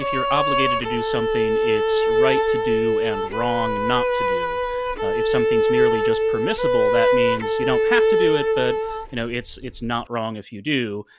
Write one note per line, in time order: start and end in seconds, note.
0.00 0.82 C#5
0.83 3.30 A4
3.32 4.96 B4
4.97 6.57 A4
6.57 7.39 B4
7.41 9.05 A4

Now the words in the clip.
if you're obligated to do something, it's right to do and wrong not to do. Uh, if something's merely just permissible, that means you don't have to do it, but you know it's it's not wrong if you do.